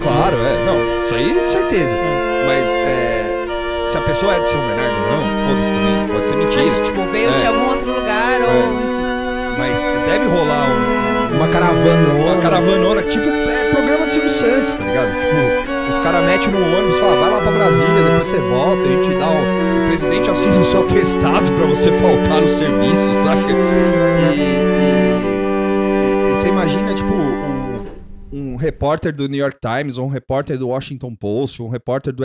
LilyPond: <<
  \new Staff \with { instrumentName = "violin" } { \time 4/4 \tempo 4 = 69 d''4. dis''8 f''2 | d''2 dis''4 b'4 | cis''4 dis''8 b'8 fis''2 | e''4 d''4 cis''4 fis''4~ |
fis''4 g''4 fis''4 d''4 | e''4 cis''2 b'4 | a'2 b'4 c''4 | d''4 b'2. | }
  \new Staff \with { instrumentName = "violin" } { \time 4/4 ais'2 c''2 | ais'2. gis'4 | fis'2. b'4~ | b'4 gis'4 a'2~ |
a'4 b'4 cis''4 b'4~ | b'2 ais'4 fis'4~ | fis'4 a'4 g'2 | a'4 g'2. | }
  \new Staff \with { instrumentName = "viola" } { \time 4/4 f'1~ | f'2 dis'2 | cis'4 b2 d'4 | b4 e'2 d'4~ |
d'2 cis'4 fis'4 | g'4 fis'4. e'8 d'4 | cis'4 d'2 e'4 | d'1 | }
  \new Staff \with { instrumentName = "cello" } { \time 4/4 ais,4 ais4 a2 | ais4. gis8 g4 gis4 | ais4 b2. | gis4 e4 a4 d'4 |
cis'4 b4 ais4 b4 | e4 fis2 b,4 | fis2 g4 fis8 e8 | fis4 g2. | }
>>